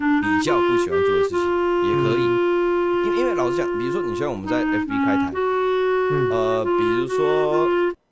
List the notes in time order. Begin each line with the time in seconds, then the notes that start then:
0.00 D4
0.21 D#4
0.45 F4
0.88 G4
1.30 F4
4.43 D#4
4.86 C#4
5.32 F#4
6.62 F4
7.06 F#4
7.48 F4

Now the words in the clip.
比较不喜欢做的事情也可以。因、嗯、因为老实讲，比如说你像我们在 FB 开台。嗯，呃，比如说